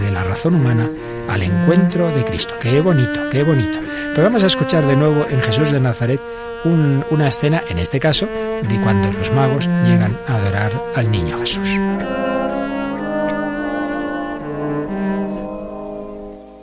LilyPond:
\new Staff \with { instrumentName = "cello" } { \time 4/4 \tempo 4 = 125 ais4 dis4 ais,4 f4 | a4 ais8 c'8 d'4 dis'4 | d'4 c'4. ais8 a4 | ais1~ |
ais4 a4 g4 a4 | f4 ais2 ais,4 | g4 c'4 cis'4 d'4~ | d'2 d4 g4 | }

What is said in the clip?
de la razón humana al encuentro de Cristo. Qué bonito, qué bonito. Pero vamos a escuchar de nuevo en Jesús de Nazaret una escena, en este caso, de cuando los magos llegan a adorar al niño Jesús.